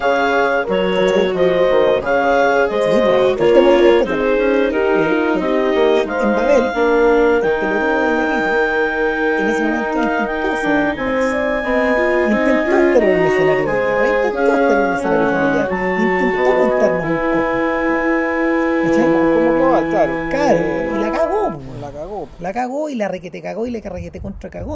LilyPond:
<<
  \new Staff \with { instrumentName = "clarinet" } { \time 4/4 \tempo 4 = 89 f''4 cis''4 dis''4 f''4 | dis''4 cis''4 c''4 ais'4 | dis''4 f''2 g''4~ | g''2~ g''8. f''8 g''8.~ |
g''16 gis''2. ais''8.~ | ais''16 gis''4 f''4 fis''4 a''8.~ | a''8. gis''2.~ gis''16~ | gis''1 | }
  \new Staff \with { instrumentName = "horn" } { \time 4/4 cis''4 ais'4 c''4 cis''4 | c''4 ais'4 gis'4 g'8 f'8 | g'4 c''4 ais'2~ | ais'1~ |
ais'16 c''8 d''8 dis''2~ dis''8 cis''16~ | cis''16 c''4 cis''2~ cis''8.~ | cis''16 dis''4 b'2~ b'8.~ | b'1 | }
  \new Staff \with { instrumentName = "viola" } { \time 4/4 gis'4 fis'2 gis'4~ | gis'8 fis'8 f'4 dis'2~ | dis'2 d'4 dis'4~ | dis'1~ |
dis'4~ dis'16 c'8 f'8 dis'8 f'8 fis'8.~ | fis'16 gis'2 cis'4 fis'8.~ | fis'4~ fis'16 e'2~ e'8.~ | e'1 | }
  \new Staff \with { instrumentName = "bassoon" } { \time 4/4 cis4 fis4 f8 dis8 cis4 | gis4 ais4 c'8 cis'8 dis'4 | c'8 ais8 gis4 ais4 dis4~ | dis2~ dis16 dis'4. d'16~ |
d'16 c'4 b4 c'8 cis'8 dis'8.~ | dis'16 gis4 cis'4 a8 gis8 fis8.~ | fis16 b4 e'2~ e'8. | e2. e'4 | }
>>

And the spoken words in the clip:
¿cachai? Habrá un poco de respeto po. Sí, pues, faltemos el respeto a la. Eh, cuando- eh, en Babel, el pelotudo de Ñarritu, en ese momento intentó hacer algo parecido. Intentó estar en un escenario de guerra, intentó estar en un escenario familiar, intentó contarnos un cosmos. po. Claro. ¿Cachai? Como, un como global, claro. Claro, Pero- y la cagó. po. La cagó. La cagó y la requete cagó y la requete contra cagó.